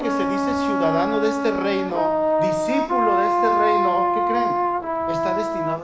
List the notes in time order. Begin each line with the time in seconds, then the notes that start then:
0.00 C#4
1.94 D#4
2.88 F4
4.82 E4